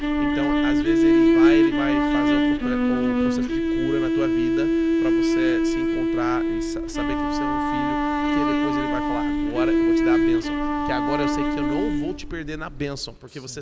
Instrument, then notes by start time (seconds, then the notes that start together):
viola
0.00 D4
0.84 E4
1.71 D4
2.60 B3
3.49 E4
6.93 D4
9.55 E4
10.43 D4